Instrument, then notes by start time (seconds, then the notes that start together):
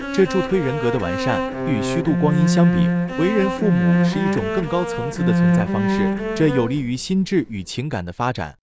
cello
0.00 C#4
0.25 C4
0.50 A#3
1.00 C4
1.52 C3
2.07 F3
3.08 C4
3.60 F3
4.12 G3
4.38 A3
4.63 A#3
5.17 F3
5.65 G3
6.17 A3
6.46 B3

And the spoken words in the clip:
这助推人格的完善。与虚度光阴相比，为人父母是一种更高层次的存在方式，这有利于心智与情感的发展。